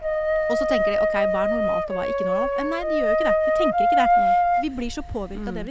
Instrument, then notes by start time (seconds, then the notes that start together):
flute
0.00 D#5
1.87 C#5
2.80 D#5
3.71 F5